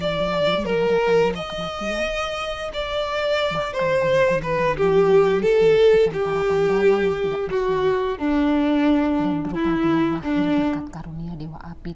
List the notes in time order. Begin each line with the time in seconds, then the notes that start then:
0.00 D5
0.64 A#4
1.35 D#5
2.73 D5
3.73 C5
4.42 B4
4.76 G4
5.42 A4
6.13 G4
7.50 F#4
8.18 D4
9.54 E4
10.22 D4